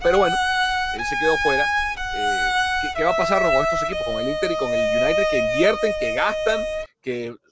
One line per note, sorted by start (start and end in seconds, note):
0.00 0.98 F#5
0.98 1.96 G#5
1.96 2.95 F#5
2.95 3.92 E5
3.92 6.86 D#5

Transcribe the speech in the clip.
Pero bueno, eh, se quedó fuera. ¿Qué, va a pasar con estos equipos, con el Inter y con el United, que invierten, que gastan, que,